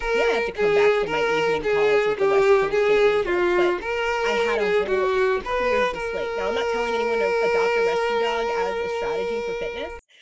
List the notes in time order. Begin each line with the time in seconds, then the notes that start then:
0.00 A#4
0.56 G#4
1.06 A#4
1.63 G#4
2.17 G4
2.71 G#4
3.25 F4
3.81 A#4
4.58 G#4
4.87 F#4
5.44 B4
5.93 A#4